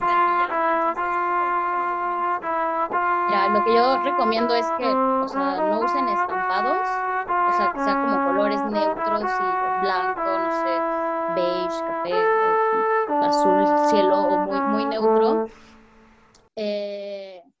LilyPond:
\new Staff \with { instrumentName = "trombone" } { \time 4/4 \tempo 4 = 124 f'4 e'4 f'2~ | f'4 e'4 f'2~ | f'4 e'4 c'4 cis'8 dis'8 | f'4 fis'2 f'4 |
cis'2 dis'8 e'8 fis'4~ | fis'4 e'2.~ | e'4 a'2 d'4~ | d'2 cis'4 a4 | }